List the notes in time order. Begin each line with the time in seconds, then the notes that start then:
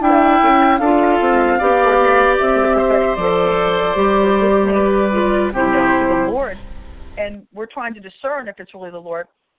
0.00 D4 E4 E5 G5
0.42 C#4
0.78 D4 F4 A4 F5
1.20 C4
1.58 B3 G4 D5
2.38 C4 E5
2.77 C5
3.15 F3 A4 D5
3.95 G3 G4
4.74 B4
5.11 F4
5.52 C3 E4 G4 C5